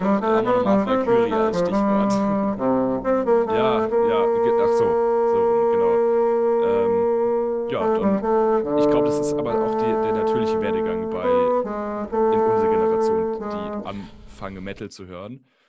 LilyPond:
\new Staff \with { instrumentName = "bassoon" } { \time 4/4 \tempo 4 = 139 g8 a8 b8 g8 c'8 ais8 a8 f8 | g2 c4 c'8 ais8 | a4 ais2.~ | ais1~ |
ais2 a8 g8 a4 | d2 a2~ | a2 b4 gis4 | a2. gis4 | }